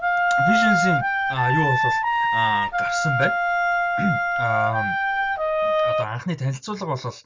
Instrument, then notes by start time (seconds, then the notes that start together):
clarinet
0.00 F5
1.00 G5
1.35 A5
2.03 A#5
2.71 F5
4.72 G5
5.37 D#5